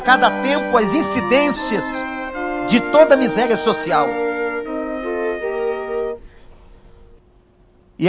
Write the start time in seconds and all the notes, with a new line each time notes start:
0.00 G3 D4 B4 G5
0.78 G4 D5 A#5
1.17 F4
1.53 C4 D#4 C5 A5
1.93 G5
2.32 D4 F4 F5
2.71 A#4
3.09 D#4 G5
3.85 A#3 D4 F5
4.63 C4 D#4 D#5
5.01 F4 A4
5.39 A#3 G4 A#4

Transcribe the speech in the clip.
cada tempo as incidências de toda a miséria social. E